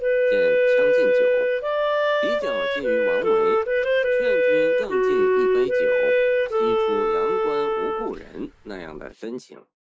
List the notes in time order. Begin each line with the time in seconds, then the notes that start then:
0.00 B4
1.61 D5
2.40 C#5
2.82 B4
3.23 A4
3.65 B4
3.84 C5
4.04 B4
4.88 F#4
5.67 B4
6.50 A4